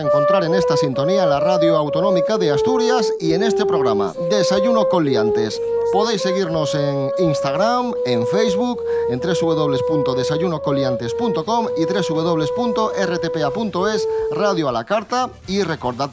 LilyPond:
\new Staff \with { instrumentName = "horn" } { \time 4/4 \tempo 4 = 131 d''4 b'4 cis''4 d''4 | cis''4 a'2 g'4~ | g'4 c''2 gis'4 | ais'4. c''8 cis''2~ |
cis''4 b'2 ais'4 | b'2. cis''4 | ais'4 b'2.~ | b'2 a'2 | }